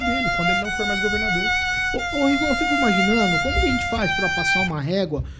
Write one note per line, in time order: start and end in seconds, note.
0.00 0.64 F5
0.64 1.98 F#5
1.98 4.00 F5
4.01 4.68 G5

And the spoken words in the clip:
dele, quando ele não for mais governador. Ô, ô Rigon, eu fico imaginando como que a gente faz para passar uma régua